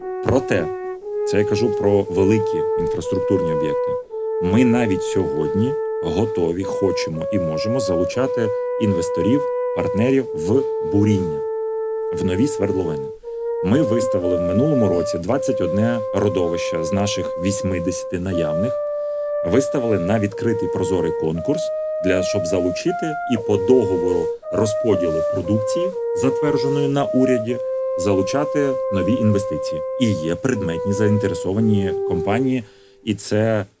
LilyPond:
\new Staff \with { instrumentName = "horn" } { \time 4/4 \tempo 4 = 59 fis'4 gis'4 a'4 b'4 | a'2~ a'8 b'8 cis''4 | b'2 a'2~ | a'4 ais'8 c''8 d''4 c''4~ |
c''2 d''2 | ais'4 dis''4. f''8 ais'4 | dis''8 d''8 c''8 ais'4 dis''8 c''4~ | c''2 b'4 g'4 | }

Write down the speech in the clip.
Проте, це я кажу про великі інфраструктурні об'єкти. Ми навіть сьогодні готові, хочемо і можемо залучати інвесторів, партнерів в буріння, в нові свердловини. Ми виставили в минулому році 21 родовище з наших 80 наявних. Виставили на відкритий прозорий конкурс для щоб залучити і по договору розподілу продукції, затвердженої на уряді, залучати нові інвестиції. І є предметні заінтересовані компанії, і це